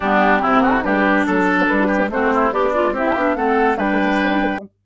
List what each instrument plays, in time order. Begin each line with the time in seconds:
0.00 bassoon G3, clarinet B3, oboe D4, flute G4
0.39 bassoon C3, clarinet C4, oboe E4
0.62 oboe F#4, flute A4
0.82 bassoon G3, clarinet D4, oboe G4, flute B4
1.26 bassoon F#3, oboe A4, flute A4
1.67 bassoon G3, flute B4
1.87 oboe G4
2.09 bassoon A3, clarinet C4, oboe F#4, flute C5
2.33 oboe E4
2.51 bassoon B3, oboe D4, clarinet G4, flute D5
2.73 clarinet F4
2.92 bassoon C4, clarinet E4, oboe G4, flute E5
3.15 bassoon B3, clarinet D4
3.35 bassoon A3, clarinet C4, oboe A4, flute F#5
3.77 bassoon G3, clarinet D4, oboe B4, flute G5